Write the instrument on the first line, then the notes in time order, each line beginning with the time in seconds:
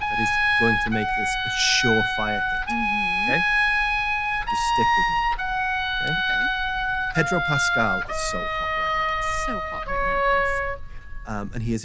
oboe
0.00 G#5
0.91 F#5
2.66 G#5
4.46 A#5
5.38 F#5
7.14 F5
8.08 D#5
9.86 C#5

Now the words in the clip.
that is going to make this a surefire hit. Mhm. Okay, so just stick with me. Okay, Okay. Pedro Pascal is so hot right now, So hot right now, Chris. um, and he is